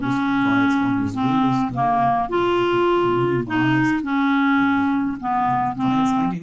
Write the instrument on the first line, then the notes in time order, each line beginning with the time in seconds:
clarinet
0.00 C#4
1.13 C4
1.74 A#3
2.29 F4
3.47 D#4
4.02 C#4
5.20 B3
5.75 C4